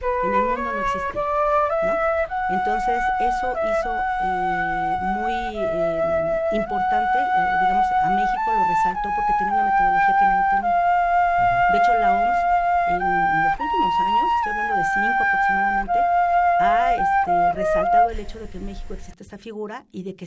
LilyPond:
\new Staff \with { instrumentName = "flute" } { \time 4/4 \tempo 4 = 106 b'4 cis''4 d''4 e''4 | fis''2~ fis''16 e''8 fis''4~ fis''16~ | fis''4.~ fis''16 e''2 fis''16~ | fis''2~ fis''8. a''4 gis''16~ |
gis''8. g''2 f''4~ f''16~ | f''2. g''4 | ais''4. gis''8 g''2 | f''2 g''8 f''8 dis''8 f''8 | }